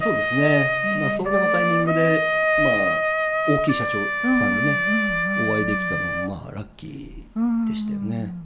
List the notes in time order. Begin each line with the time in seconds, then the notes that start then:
0.00 D#5
1.24 D5
1.86 D#5
3.68 D5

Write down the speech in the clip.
そうですね。創業のタイミングでまあ大きい社長さんにねうんうんうんうん。お会いできたのもまあラッキーでしたよね。